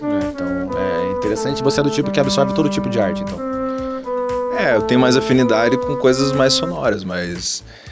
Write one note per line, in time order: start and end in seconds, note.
0.00 0.33 D4
0.33 0.66 C#4
0.66 1.34 B3
1.34 2.00 A3
2.00 3.35 G3
3.35 4.02 C4
4.03 4.68 B3
4.68 5.36 A3
5.36 6.03 B3
6.06 6.74 C4